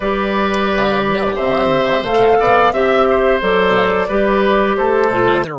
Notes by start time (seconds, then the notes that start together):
0.00 G3 G4 B4 D5
1.35 C4 C5 E5
2.03 A3 A4 F5
2.39 B3 D5
2.72 C4 G4 E5
3.10 C5
3.40 F#3 A4 D5
4.08 G3 G4 B4
4.76 A3 A4 C5
5.12 F4